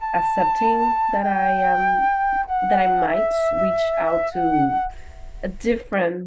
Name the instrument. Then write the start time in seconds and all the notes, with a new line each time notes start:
flute
0.00 A5
1.21 G5
2.45 F#5
3.06 E5
4.30 F#5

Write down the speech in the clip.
accepting that I am that I might reach out to a different